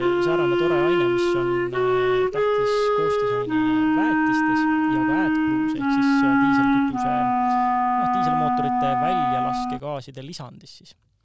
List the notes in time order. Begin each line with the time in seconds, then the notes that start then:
0.00 F4
1.71 F#4
2.31 G#4
3.46 D#4
5.77 C#4
6.91 B3